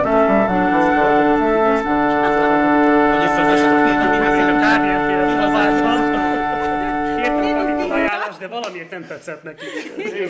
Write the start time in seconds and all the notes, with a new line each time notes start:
0.00 A3 C#4 A4 E5
0.27 G3
0.47 F#3 D4 F#5
0.70 E3
0.94 D3
1.38 A3 E5
1.59 C#4
1.83 D3 D4 F#5
7.20 D4
7.87 C#4 E4 E5